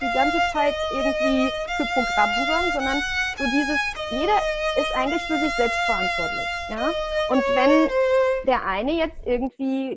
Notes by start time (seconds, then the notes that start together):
0.00 F5
0.54 D#5
1.67 F5
2.78 F#5
3.37 G#5
3.95 D#5
5.06 F5
6.77 D#5
7.33 C#5
7.88 C5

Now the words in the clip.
die ganze Zeit irgendwie für Programme sorgen, sondern so dieses, jeder ist eigentlich für sich selbst verantwortlich. Ja? Und wenn der eine jetzt irgendwie